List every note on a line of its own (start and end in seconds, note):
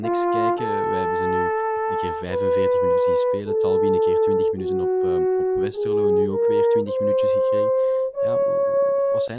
0.02 0.57 F4
0.57 2.28 A4
2.28 3.43 B4
3.45 4.57 A4
4.57 5.71 F#4
5.73 6.28 G#4
6.28 6.85 A#4
6.85 8.14 C5
8.14 9.28 C#5